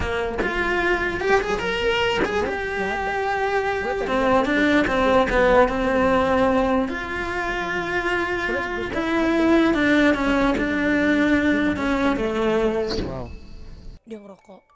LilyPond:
\new Staff \with { instrumentName = "cello" } { \time 4/4 \tempo 4 = 148 ais4 f'2 g'8 gis'8 | ais'4. gis'8 g'2~ | g'2 c'4 d'4 | c'4 b4 c'2~ |
c'4 f'2.~ | f'2 e'2 | d'4 cis'4 d'2~ | d'4 cis'4 a2 | }